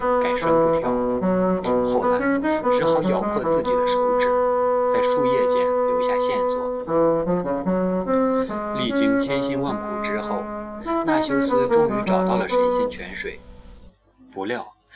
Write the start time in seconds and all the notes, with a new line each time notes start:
0.00 B3
0.40 E3
0.81 B2
1.20 F#3
1.63 B2
2.00 B3
2.18 C#4
2.43 D#4
2.62 B3
2.80 E3
3.03 F#3
3.20 G#3
3.41 E3
3.62 B3
6.86 E3
7.25 F3
7.43 C#3
7.65 F#3
8.05 C4
8.48 G#3
8.87 C#4
9.25 C#3
9.67 G#3
10.84 E4
11.07 D#4
11.27 C#4
11.48 B3
11.69 A#3
11.88 G#3
12.05 F#3
12.48 B3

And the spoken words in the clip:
改拴布条。后来。只好咬破自己的手指，在树叶间留下线索。历经千辛万苦之后，纳修斯终于找到了神仙泉水。不料，